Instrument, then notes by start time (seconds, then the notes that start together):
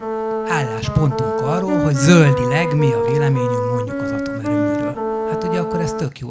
bassoon
0.00 A3
0.83 G#3
1.08 A3
1.66 D4
1.93 C#4
2.22 B3
2.77 A#3
3.32 B3
3.86 C#4
4.42 D4
4.94 A3